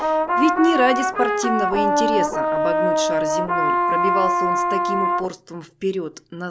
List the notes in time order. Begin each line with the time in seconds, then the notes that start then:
0.00 D#4
0.28 F4
0.56 F#4
1.15 G#4
1.43 F#4
1.74 D4
2.33 D#4
3.48 F4